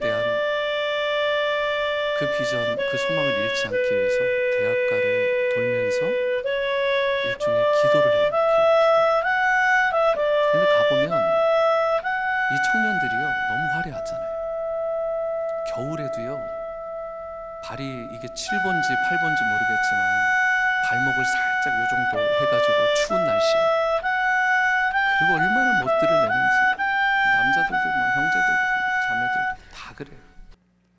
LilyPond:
\new Staff \with { instrumentName = "clarinet" } { \time 4/4 \tempo 4 = 65 d''2. cis''4 | b'2. cis''4 | d''4 e''4 fis''8. e''16 d''4 | e''4 fis''2 e''4~ |
e''1 | fis''1 | d''4 e''4 fis''4 g''8 fis''8 | e''8 fis''8 g''4 fis''2 | }